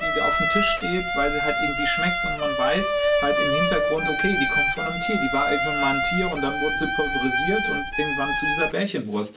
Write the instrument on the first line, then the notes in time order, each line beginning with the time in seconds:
violin
0.00 E5
0.80 F5
2.38 D5
3.97 G5
4.77 F5
6.35 G5
7.92 G#5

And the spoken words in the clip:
die da auf dem Tisch steht, weil sie halt irgendwie schmeckt, sondern man weiß halt im Hintergrund, okay, die kommt von einem Tier, die war irgendwann mal ein Tier und dann wurde sie pulverisiert und irgendwann zu dieser Bärchenwurst